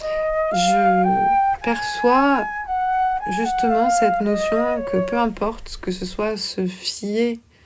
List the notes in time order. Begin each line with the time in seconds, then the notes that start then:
0.00 D#5
0.51 F5
1.03 G5
1.61 G#5
2.66 F#5
3.20 G#5
3.43 F#5
3.69 F5
4.23 D#5
4.76 C#5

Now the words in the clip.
je perçois justement cette notion que peu importe que ce soit se fier